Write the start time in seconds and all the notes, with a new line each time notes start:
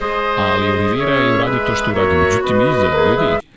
0.00 G#3 G#4 C5 D#5
0.96 C#4 C#5 E5
1.46 G#3 B4
1.93 A#3 F#4 C#5
2.41 B3 B4 D#5
2.91 A#3 G#4
3.16 G#3 E5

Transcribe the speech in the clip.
ali Olivira je uradio to što je uradio. Međutim, iza, ljudi,